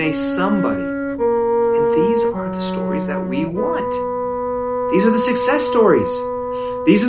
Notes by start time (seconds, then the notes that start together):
0.00 C#4
1.17 A#3
2.33 F#3
3.54 B3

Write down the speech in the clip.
a somebody. And these are the stories that we want. These are the success stories. These are